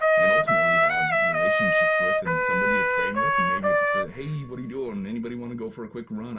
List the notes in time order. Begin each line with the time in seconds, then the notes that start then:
0.00 D#5
0.46 E5
0.89 F#5
1.11 E5
1.33 D#5
2.26 B4
3.14 C#5
3.63 D5